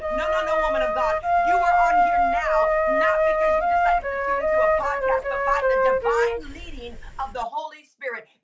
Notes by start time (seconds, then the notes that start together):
0.00 D#5
1.22 F5
2.42 D#5
3.60 F5
4.02 C#5
4.40 D#5
4.82 C#5
5.01 C5
5.23 C#5
5.61 C5
6.01 A#4